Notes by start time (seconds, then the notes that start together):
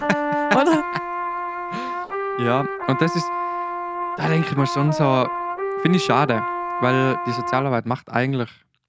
0.00 D4
0.69 F4
2.10 G4
2.80 F4
4.22 G4
4.57 F4
4.86 D#4
5.22 F4
5.57 G4
6.28 F4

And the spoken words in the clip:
Oder? Ja, und das ist, da denke ich mir schon so, finde ich schade, weil die Sozialarbeit macht eigentlich,